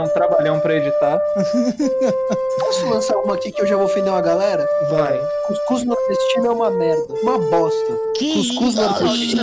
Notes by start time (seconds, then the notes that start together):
0.00 D5
1.81 C5
3.54 D5
5.89 C5
6.49 A#4
7.09 A4